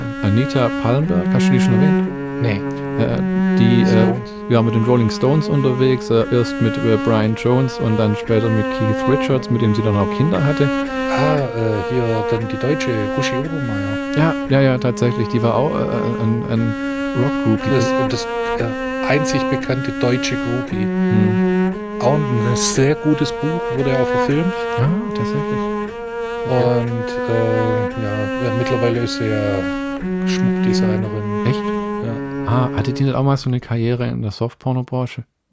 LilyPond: \new Staff \with { instrumentName = "cello" } { \time 4/4 \tempo 4 = 58 cis'4 fis4 cis4 fis4 | gis2 cis'4 ais4 | c'4 gis4 cis'8 c'8 ais4 | c'4 cis'4 gis2 |
cis'4 c'8 ais8 c'4 cis'4 | fis4 gis4 ais4 b8 ais8 | gis4 ais4 b4 c'4 | cis'4 fis4 gis4 cis4 | }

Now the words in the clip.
Anita Pallenberg, hast du die schon erwähnt? Nee, Äh, die äh, Stones. ja mit den Rolling Stones unterwegs, äh, erst mit äh, Brian Jones und dann später mit Keith Richards, mit dem sie dann auch Kinder hatte. Ah, äh, hier dann die deutsche Uschi Obermeier. Ja, ja, ja, tatsächlich. Die war auch äh, ein, ein Rock-Groupie. Das, das äh, einzig bekannte deutsche Groupie. Hm. Auch ein sehr gutes Buch, wurde auch verfilmt. Ah, tatsächlich. Und äh, ja, mittlerweile ist sie ja Schmuckdesignerin. Echt? Ja. Ah, hatte die nicht auch mal so eine Karriere in der Softporno-Branche?